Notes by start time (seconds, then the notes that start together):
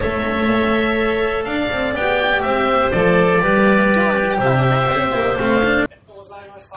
0.00 A3 A4 C#5 E5
1.44 D4 D5 F5
1.70 C4
1.94 B3 G4 G5
2.42 C4 C5 E5
2.91 F3 A4 D5
3.41 G3 G4 B4
4.37 C3 C5 E5
4.89 C4
5.13 A#3
5.37 A3 C4 F5
5.65 D4